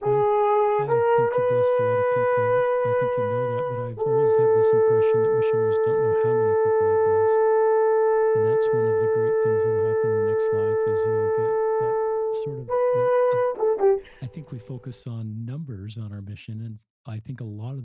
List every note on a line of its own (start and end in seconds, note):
0.01 0.88 G#4
0.88 1.31 A#4
1.31 3.94 B4
3.97 12.68 A4
12.68 13.55 B4
13.58 13.79 A4
13.79 14.01 G4